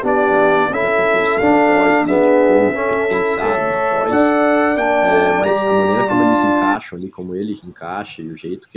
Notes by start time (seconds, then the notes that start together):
0.00 B3 D4 G4
0.06 D5
0.70 C#4 E4 A4 E5
1.37 D4 F5
2.06 B3 G#4 E5
2.72 C#4 A4
3.11 E4
3.40 A3 A4 C#5
4.08 D4 D5 F#5
4.76 A#3 D4 G5
5.08 A3
5.43 G3 G4 A#5
6.08 D4 F4 A5